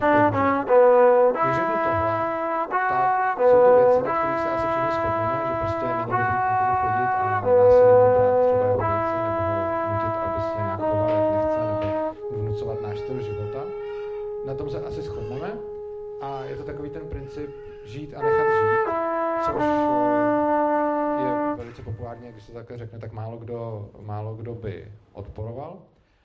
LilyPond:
\new Staff \with { instrumentName = "trombone" } { \time 4/4 \tempo 4 = 89 d'8 cis'8 b4 e'2 | fis'4 b4 e'2~ | e'4 fis'2 b4~ | b4 e'2. |
dis'2 gis'2~ | gis'1~ | gis'2. a'4 | e'4 d'2. | }